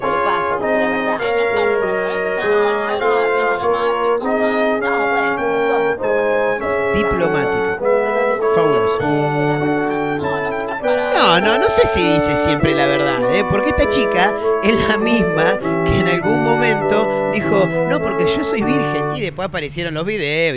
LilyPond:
<<
  \new Staff \with { instrumentName = "trumpet" } { \time 4/4 \tempo 4 = 100 cis''4 dis''4 f''4 dis''4~ | dis''4 f''4 cis''4 dis''4 | f''4 g''4 gis''4 e''4 | fis''4 e''4 cis''4 fis''4~ |
fis''8 g''8 a''8 g''16 a''16 g''2 | fis''4 e''4 d''2 | cis''4 d''4 e''4 fis''4 | e''2. d''4 | }
  \new Staff \with { instrumentName = "horn" } { \time 4/4 gis'2 cis''2~ | cis''4 c''4 ais'4 gis'4~ | gis'4 ais'4 c''4 gis'4 | a'4 b'4 a'2~ |
a'2 d''4 e''4 | d''4 b'2. | a'2 g'4 fis'4 | b'4 g'8 b'8 a'2 | }
  \new Staff \with { instrumentName = "trombone" } { \time 4/4 f'4 dis'4 ais'2 | gis'4 f'2 dis'4 | cis'2 dis'4 cis'4~ | cis'4 b4 e'4 d'4 |
fis'4 e'4 b'4 a'4~ | a'4 g'4 fis'4 e'4~ | e'4 a8 b8 cis'4 d'4~ | d'4 cis'8 b8 cis'4 fis'4 | }
  \new Staff \with { instrumentName = "tuba" } { \time 4/4 cis'4 c'4 ais8 gis8 fis4 | gis4 a4 ais4 c'4 | cis'4 ais4 gis4 cis'4 | fis4 gis4 a4 d4 |
d'4 cis'4 b4 cis'4 | d'4 e'4 b4 gis4 | a8 g8 fis4 e4 d4 | g4 e4 a4 d4 | }
>>